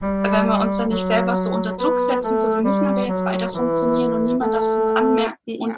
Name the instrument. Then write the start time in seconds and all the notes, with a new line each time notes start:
bassoon
0.01 G3
0.89 F#3
1.77 B3
2.22 A3
2.62 G3
3.07 F#3
3.52 E3
4.39 A3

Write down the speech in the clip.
wenn wir uns dann nicht selber so unter Druck setzen, so wir müssen aber jetzt weiter funktionieren und niemand darf es uns anmerken und, ja.